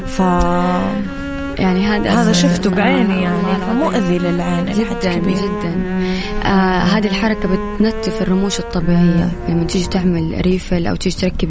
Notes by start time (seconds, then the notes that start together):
0.00 C4
1.05 C#4
1.58 A#3
2.09 F3
2.59 F#3
3.10 G#3
3.62 A#3
3.93 C4
4.15 C#4
4.40 C4
4.68 A#3
5.18 G#3
5.69 F#3
6.21 G#3
6.48 F#3
6.73 F3
6.99 G3
7.27 G#3
7.79 A3
8.28 A#3
8.81 F3
9.31 A#2